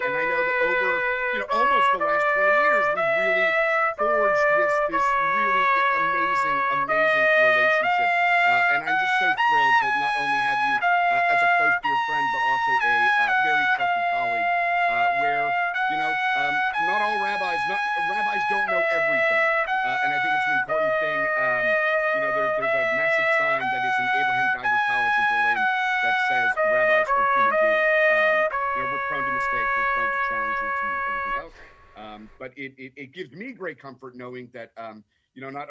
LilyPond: \new Staff \with { instrumentName = "trumpet" } { \time 4/4 \tempo 4 = 61 b'4. cis''8 d''4 e''4 | d''4 cis''2 dis''4 | f''4 fis''8 ais''8 gis''4 f''4 | ais''4 gis''8 fis''8 f''2 |
fis''4 gis''2 e''4 | fis''4 dis''2 e''4 | fis''4 gis''4 fis''4 dis''8 cis''8 | dis''4 cis''2. | }